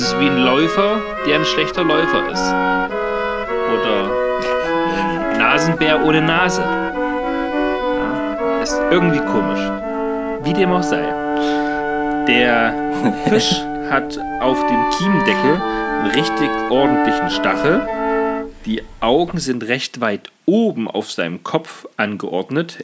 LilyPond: <<
  \new Staff \with { instrumentName = "flute" } { \time 4/4 \tempo 4 = 104 fis''4 dis''2 cis''4 | fis''4 e''2 dis''4 | gis''4 e''4 fis''2~ | fis''2 e''4 d''8 e''8~ |
e''2 fis''2~ | fis''1~ | fis''8 g''8 a''4 ais''8 a''8 g''4~ | g''4 fis''4 e''2 | }
  \new Staff \with { instrumentName = "oboe" } { \time 4/4 cis''2 c''4 gis'4 | ais'4 b'4 cis''4 b'4~ | b'4 gis'4 fis'8 gis'8 ais'4 | b'2~ b'8 cis''8 fis'4 |
b'4 a'2.~ | a'1~ | a'4 d''2. | cis''4 a'4 b'4 a'4 | }
  \new Staff \with { instrumentName = "clarinet" } { \time 4/4 ais'4 gis'4 fis'4 f'4 | cis'4 gis'4 fis'2 | e'4. dis'8 cis'4 fis'8 e'8 | d'8 e'8 fis'8 d'4 cis'8 d'4~ |
d'4 cis'4 d'2~ | d'1~ | d'4 fis'4 g'8 fis'8 e'8 d'8 | e'4 d'2 cis'4 | }
  \new Staff \with { instrumentName = "bassoon" } { \time 4/4 fis4 gis2 cis4 | fis4 gis4 ais4 b4 | e4 cis'8 b8 ais8 gis8 fis4 | b8 cis'8 d'8 b8 gis8 ais8 b8 a8 |
g4 a4 d2~ | d1~ | d4 d'4 g4 a4~ | a4 d'4 gis4 a4 | }
>>